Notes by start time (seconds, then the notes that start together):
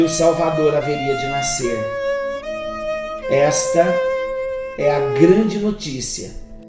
0.00 D#5
0.80 F5
1.63 C#5
2.42 D#5
3.21 C5
4.79 G#4